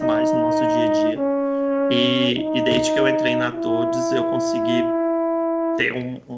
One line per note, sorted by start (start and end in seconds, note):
0.00 1.15 D#4
1.15 2.33 C#4
2.35 3.52 D#4
3.52 5.84 E4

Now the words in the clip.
mais no nosso dia a dia. E, e desde que eu entrei na Todes, eu consegui ter um,